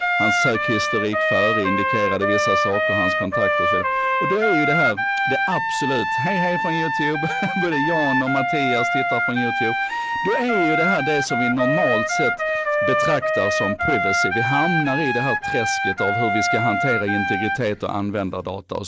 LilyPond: \new Staff \with { instrumentName = "trumpet" } { \time 4/4 \tempo 4 = 109 f''4 d''4 dis''4 c''4 | d''4 dis''4 d''4 c''4 | f''4 g''4 a''2~ | a''4 g''4 a''4 f''4~ |
f''4 g''4 ais''4 f''4 | g''8 f''8 dis''4 f''8 dis''8 d''4 | dis''4 f''4 g''4 gis''4 | g''4 f''2 g''4 | }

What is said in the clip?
hans sökhistorik före indikerade vissa saker, hans kontakter och så vidare. Och då är ju det här det absolut, hej hej från YouTube, både Jan och Mattias tittar från YouTube. Då är ju det här det som vi normalt sett betraktar som privacy. Vi hamnar i det här träsket av hur vi ska hantera integritet och användardata och